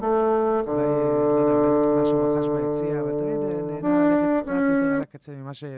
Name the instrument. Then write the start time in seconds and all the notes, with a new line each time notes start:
bassoon
0.00 A3
0.65 D3
3.81 D4
4.45 C#4